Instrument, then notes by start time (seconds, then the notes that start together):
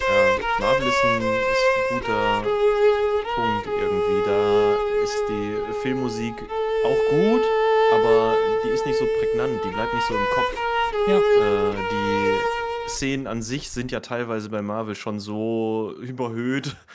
violin
0.00 C5
0.41 A#4
0.61 C5
0.80 C#5
1.20 C5
2.02 A#4
2.43 G#4
3.23 A#4
3.64 G#4
6.47 A4
9.71 A#4
10.11 B4
10.55 A#4
10.92 G#4
11.76 A#4